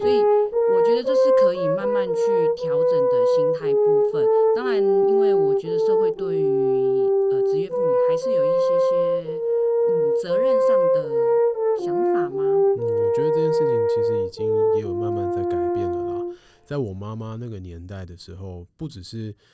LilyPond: \new Staff \with { instrumentName = "horn" } { \time 4/4 \tempo 4 = 117 gis'4 ais'4 c''4 cis''8 b'8 | ais'4 b'2 gis'4 | a'4 g'2 a'4 | g'2. b'4 |
c''2 ais'2 | c''4. ais'4 a'8 f'4 | g'4 ais'2. | a'4 f'2. | }